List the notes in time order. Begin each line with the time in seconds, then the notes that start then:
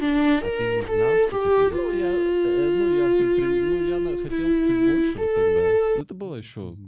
0.00 D4
0.41 A#4
0.87 A4
1.31 G4
1.72 F4
4.29 E4
5.17 A4